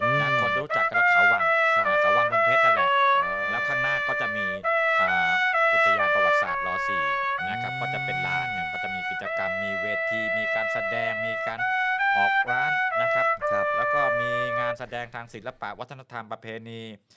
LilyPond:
\new Staff \with { instrumentName = "trumpet" } { \time 4/4 \tempo 4 = 130 d''4. e''8 f''4 e''4 | d''4 e''4 cis''4 d''4~ | d''2 e''4 fis''4 | e''4 d''4 cis''2 |
fis''1 | e''1~ | e''4 fis''4 g''4 fis''4 | e''4 d''2. | }